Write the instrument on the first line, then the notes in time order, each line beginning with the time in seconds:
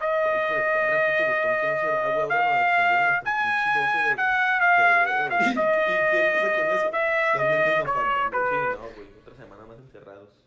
trumpet
0.00 D#5
2.29 F5
3.24 G#5
4.17 F#5
4.60 F5
5.06 F#5
5.30 F5
5.56 D#5
6.92 E5
7.38 D#5
7.85 C#5
8.32 B4